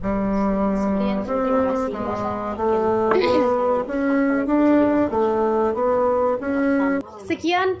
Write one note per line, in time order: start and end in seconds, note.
0.02 1.26 G3
1.26 1.90 C4
1.92 2.56 G#3
2.56 3.19 A3
3.19 3.83 B3
3.87 4.46 C#4
4.46 5.10 D4
5.10 5.73 A3
5.73 6.37 B3
6.40 7.01 C#4